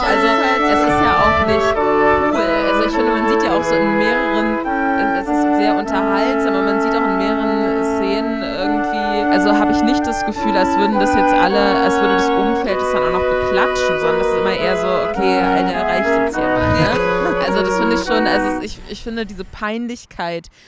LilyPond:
<<
  \new Staff \with { instrumentName = "flute" } { \time 4/4 \tempo 4 = 103 a''4 fis''4 e''4 d''4 | e''8 d''8 cis''4 b'2 | g''4 fis''4 e''2~ | e''2~ e''8. fis''4~ fis''16~ |
fis''4~ fis''16 g''8 a''4 g''4 fis''16~ | fis''4.~ fis''16 dis''2~ dis''16~ | dis''4 e''4 fis''4 e''4 | dis''4 cis''2 b'4 | }
  \new Staff \with { instrumentName = "oboe" } { \time 4/4 e''4. d''4 cis''8 a'4 | b'4 a'4 gis'2 | a'1~ | a'1~ |
a'2~ a'8. b'4 cis''16~ | cis''4.~ cis''16 b'2~ b'16~ | b'2 ais'4 gis'4 | fis'8 b'4. ais'4 fis'4 | }
  \new Staff \with { instrumentName = "clarinet" } { \time 4/4 a'2~ a'8 g'8 fis'4 | e'1~ | e'4 d'4 cis'2~ | cis'2~ cis'8. d'4~ d'16~ |
d'4.~ d'16 e'4 d'4 cis'16~ | cis'4.~ cis'16 fis'2~ fis'16~ | fis'4 gis'4 cis'4 b8 cis'8 | dis'4 gis'4 fis'8 e'8 dis'4 | }
  \new Staff \with { instrumentName = "bassoon" } { \time 4/4 cis'4 d'4 a4 d4 | gis4 a4 e4 e'4 | cis'4 d'4 a2~ | a2~ a8. d'4~ d'16~ |
d'4.~ d'16 cis'4 b4 ais16~ | ais4.~ ais16 b2~ b16 | ais4 gis4 fis4 gis8 ais8 | b4 f4 fis4 b,4 | }
>>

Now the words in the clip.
Also, also ist halt, es ist ja auch nicht cool. Also ich finde, man sieht ja auch so in mehreren, ähm, es ist sehr unterhaltsam, aber man sieht auch in mehreren Szenen irgendwie, also habe ich nicht das Gefühl, als würden das jetzt alle, als würde das Umfeld das dann auch noch beklatschen, sondern das ist immer eher so, okay, Alter, reicht jetzt hier mal, ne? Also das finde ich schon, also ich, ich finde diese Peinlichkeit,